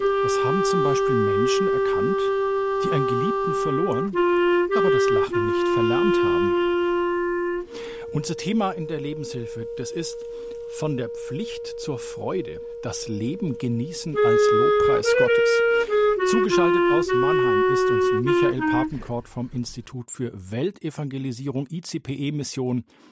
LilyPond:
\new Staff \with { instrumentName = "clarinet" } { \time 4/4 \tempo 4 = 102 g'1~ | g'2. f'4 | g'4 f'2.~ | f'4 ais'2.~ |
ais'1~ | ais'1 | gis'4. ais'16 b'16 ais'4 gis'8 fis'8 | f'4 fis'2 f'8 dis'8 | }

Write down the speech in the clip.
was haben zum Beispiel Menschen erkannt, die einen Geliebten verloren, aber das Lachen nicht verlernt haben? Unser Thema in der Lebenshilfe, das ist von der Pflicht zur Freude, das Leben genießen als Lobpreis Gottes. Zugeschaltet aus Mannheim ist uns Michael Papenkort vom Institut für Weltevangelisierung ICPE Mission